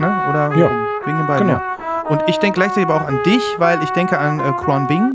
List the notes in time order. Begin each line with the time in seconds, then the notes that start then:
0.00 F#4
0.50 G#4
1.02 F#4
1.79 E4
2.05 D#4
2.56 F#4
3.07 G#4
3.61 F#4
4.37 F4
4.62 F#4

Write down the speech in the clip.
ne? Oder ja. warum? Wegen den beiden. Genau. Ja. Und ich denke gleichzeitig aber auch an dich, weil ich denke an äh, Quan Bing